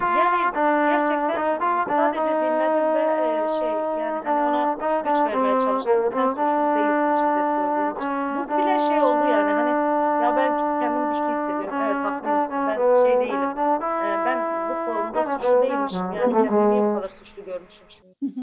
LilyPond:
\new Staff \with { instrumentName = "trombone" } { \time 4/4 \tempo 4 = 113 f'4 d'4. dis'8 f'8 d'8 | dis'1 | d'4 dis'8 d'8 c'4 ais8 c'8 | d'2. cis'4 |
d'1~ | d'2 cis'4 d'8 cis'8 | b4 cis'8 d'8 e'2~ | e'8 dis'16 cis'16 b8 cis'8 fis8 b16 a16 gis4 | }